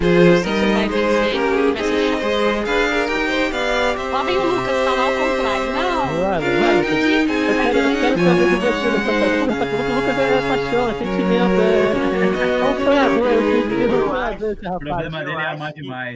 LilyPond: <<
  \new Staff \with { instrumentName = "violin" } { \time 4/4 \tempo 4 = 136 c''4 dis''4 c''4 ais'8 gis'8 | dis''2 f''4 g''4 | f''4 e''2.~ | e''2~ e''8 f''4 g''8~ |
g''8 gis''4 f''8 fis''8 gis''4 fis''8~ | fis''4. f''2~ f''8~ | f''4 cis''2. | dis''4 cis''4 b'4 ais'4 | }
  \new Staff \with { instrumentName = "violin" } { \time 4/4 gis'4 ais'4 gis'4 g'4 | gis'4 c''4 b'8 ais'4 c''8 | d''4 c''2.~ | c''2~ c''8 ais'4.~ |
ais'8 gis'2 cis''4.~ | cis''8 c''4 gis'2~ gis'8~ | gis'4 ais'2 fis'4~ | fis'4. g'8 gis'4. g'8 | }
  \new Staff \with { instrumentName = "viola" } { \time 4/4 f'4 dis'2 cis'4 | dis'4 gis'2 g'4~ | g'1~ | g'2~ g'8 f'4 dis'8~ |
dis'4. cis'8 dis'8 f'4 dis'8 | cis'8 dis'4 cis'2~ cis'8~ | cis'2 fis'4 cis'8 ais8 | b4 cis'4 dis'4 e'8 dis'16 cis'16 | }
  \new Staff \with { instrumentName = "cello" } { \time 4/4 f4 g4 gis4 ais4 | c'4 gis4 d'4 dis'4 | b4 c'2.~ | c'2~ c'8 d'4 dis'8~ |
dis'8 c'4 cis'4 f8 fis8 gis8~ | gis4. cis2~ cis8~ | cis4 fis4. gis8 ais8 fis8 | b4 ais4 gis4 cis8 dis8 | }
>>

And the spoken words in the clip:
o Sixers vai vencer e vai ser chato de novo. Desculpa aí. Lá vem o Lucas falar o contrário. Não, vai, vai, acredito que eu vai quero, ter Eu quero saber de você dessa série. Vou conversar com o Lucas. O Lucas é, é paixão, é sentimento, é, é um sonhador. Esse menino é um sonhador, esse rapaz. O problema dele é amar demais.